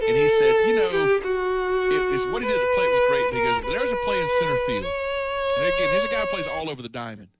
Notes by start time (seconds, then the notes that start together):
0.00 A4
0.91 G4
1.23 F#4
2.42 B4
3.31 A#4
3.62 B4
4.82 C#5